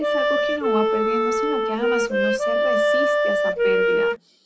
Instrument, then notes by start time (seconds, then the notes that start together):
clarinet
0.00 D5
0.60 A4
1.79 A#4
2.10 C5
2.38 D5
3.56 A#4